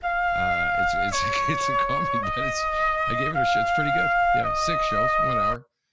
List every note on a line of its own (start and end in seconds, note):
0.02 1.11 F5
1.11 2.22 C#5
2.22 3.33 D#5
3.34 4.43 F5
4.43 5.54 D#5